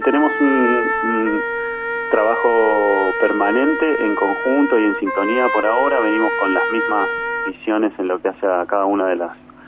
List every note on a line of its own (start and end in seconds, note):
0.00 1.24 A4
1.24 5.03 A#4
5.06 5.64 C5
5.64 7.53 A#4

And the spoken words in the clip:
Tenemos un, trabajo permanente en conjunto y en sintonía por ahora. Venimos con las mismas visiones en lo que hace a cada una de las,